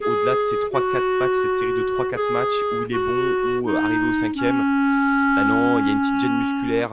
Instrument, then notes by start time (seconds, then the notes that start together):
clarinet
0.00 G#4
0.71 F#4
2.14 G#4
2.91 F#4
3.64 D#4
4.34 C#4